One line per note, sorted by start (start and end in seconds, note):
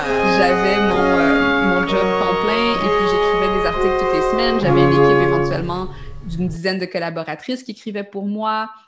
0.00 0.92 C4
0.00 1.87 G#4
0.00 1.40 D#5
0.00 0.48 G#5
0.48 0.94 F#5
0.95 1.87 C#4
0.95 1.86 F5
1.40 3.71 C#5
1.86 2.79 F#3
1.86 2.79 A#4
1.86 4.63 D#5
2.79 4.62 G#3
2.79 3.71 G#4
3.72 4.62 F#4
3.72 4.63 C5
4.62 5.55 C#3
4.62 5.55 F4
4.62 5.56 G#4
4.62 5.56 C#5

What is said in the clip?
j'avais mon, euh, mon job temps plein et puis j'écrivais des articles toutes les semaines. J'avais une équipe éventuellement d'une dizaine de collaboratrices qui écrivaient pour moi.